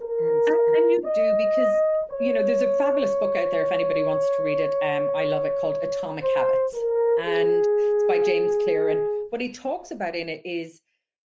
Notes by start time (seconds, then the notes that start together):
0.00 A#4
1.03 D#5
2.09 C#5
6.20 C5
6.73 A#4
7.23 G#4